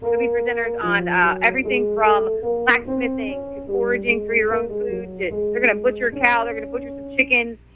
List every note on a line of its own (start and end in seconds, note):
0.01 0.82 A#3
0.82 1.22 F3
1.22 1.63 F#3
1.64 2.02 G#3
2.02 2.42 A3
2.42 2.83 A#3
2.87 3.27 C4
3.27 3.67 C#4
3.67 4.05 G3
4.05 4.46 G#3
4.50 4.69 A#3
4.69 4.89 G#3
4.89 5.29 F#3
5.30 6.12 G#3
6.12 7.34 C#4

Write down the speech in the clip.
There'll be presenters on uh, everything from blacksmithing to foraging for your own food. To they're going to butcher a cow. They're going to butcher some chickens.